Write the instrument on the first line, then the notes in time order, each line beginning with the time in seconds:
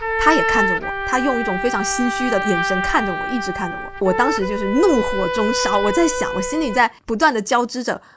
oboe
0.00 A4
0.81 G4
4.04 A4
4.40 B4